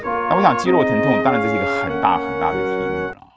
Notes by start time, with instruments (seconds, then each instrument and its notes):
0.00 tuba A#3, trombone F4, horn A#4, trumpet C#5
0.63 tuba C4, trombone D#4, horn G#4, trumpet D#5
1.25 tuba C#4, trombone C#4, trumpet F5
1.87 tuba A#3, horn A#4, trumpet F#5
2.51 tuba F#3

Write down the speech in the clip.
那我想肌肉疼痛，当然这是一个很大很大的题目了。